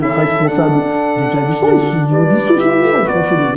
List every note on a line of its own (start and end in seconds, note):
0.00 0.48 C#4
0.00 0.49 E4
0.00 2.09 A4
0.00 0.47 E5
0.47 1.59 D4
0.47 2.56 D4
0.47 2.07 F#5
1.62 2.10 D3
2.10 2.82 G3
2.10 3.55 B4
2.10 2.59 D5
2.56 3.05 G4
2.56 3.08 E5
2.82 3.07 A3
3.05 3.55 B3
3.05 3.54 F#4
3.05 3.55 D5